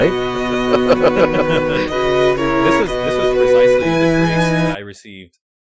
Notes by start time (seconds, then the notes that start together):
0.00 B2 B3 F#4 D#5
0.95 D#3 B4
1.87 C#3 F#4 B4 D#5
2.37 E4 A#4 C#5
2.84 B2 F#4 B4 D#5
3.33 B4
3.80 E3 E4 G#5
4.29 D#4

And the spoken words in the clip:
right. this was this was precisely the grace that I received,